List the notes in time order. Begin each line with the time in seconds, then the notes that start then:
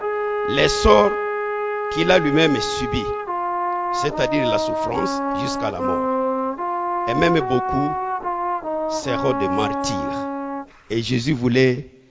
0.00 G#4
3.27 F4
4.11 D#4
4.92 C#4
5.75 C4
6.57 F4
7.39 F#4
8.22 F4
8.62 D#4
9.03 C#4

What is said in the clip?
les sorts qu'il a lui-même subis, c'est-à-dire la souffrance jusqu'à la mort. Et même beaucoup seront des martyrs. Et Jésus voulait